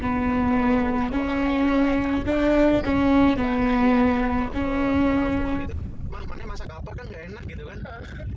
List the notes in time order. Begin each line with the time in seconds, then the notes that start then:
0.00 B3
1.12 C#4
2.25 D4
2.84 C#4
3.37 B3
4.53 C#4